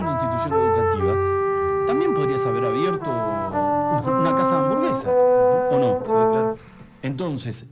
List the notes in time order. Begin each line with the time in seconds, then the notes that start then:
0.00 E4
0.50 A4
0.99 G4
3.00 E4
3.52 D4
4.02 C4
5.03 B3
6.05 A3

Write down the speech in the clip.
una institución educativa, también podrías haber abierto una, una casa de hamburguesas, ¿o no? Sí, claro. Entonces,